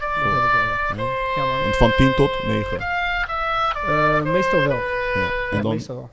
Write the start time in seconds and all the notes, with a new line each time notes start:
0.00 D5
0.97 C5
2.79 F5
3.28 E5
3.74 D5
4.24 C5
4.69 B4